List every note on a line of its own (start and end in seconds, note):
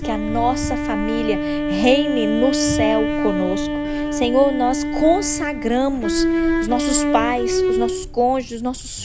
0.00 6.00 D4
6.02 6.68 E4
6.68 7.35 D4
7.37 8.03 F#4